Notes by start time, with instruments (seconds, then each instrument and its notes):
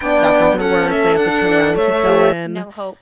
0.00 cello B3, horn D4 D5, violin G5
0.57 cello C#4, horn A4, violin F#5
0.90 violin E5
1.16 cello D4, violin F#5
1.48 horn D5
1.75 cello A3, horn C#5, violin E5
2.05 horn G4